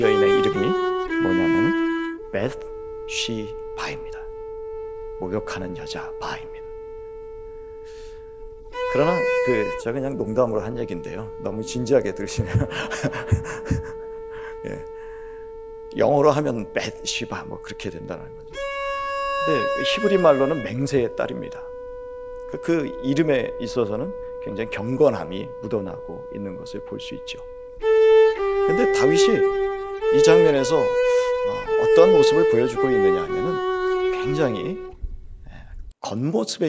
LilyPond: \new Staff \with { instrumentName = "violin" } { \time 4/4 \tempo 4 = 55 g'8 fis'8 e'4 a'2~ | a'1 | b'4 a'2.~ | a'1~ |
a'4 cis''2 b'4~ | b'1~ | b'4. a'8 g'4. a'8 | b'4 a'4 g'8 fis'4. | }